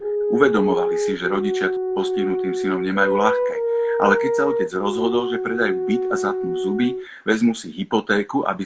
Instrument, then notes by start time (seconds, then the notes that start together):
horn
0.00 G#4
1.20 F#4
2.95 B4
3.53 A#4
4.72 F#4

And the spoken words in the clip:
Uvedomovali si, že rodičia to postihnutým synom nemajú ľahké. Ale keď sa otec rozhodol, že predajú byt a zatnú zuby, vezmú si hypotéku, aby